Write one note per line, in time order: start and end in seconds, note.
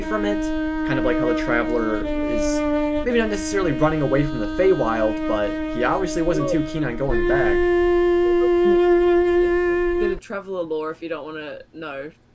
0.00 2.03 D#4
2.03 3.05 D4
3.09 7.09 D#4
7.09 10.14 F4